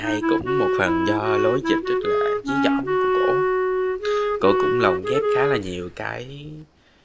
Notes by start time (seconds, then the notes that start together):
0.00 D#4
0.19 E4
0.42 F#4
0.82 E4
1.20 F#4
1.60 E4
1.82 F#4
2.00 G#4
2.43 C#4
2.83 F#4
3.99 G#4
4.40 F#4
5.03 G#4
5.13 A4
5.21 G#4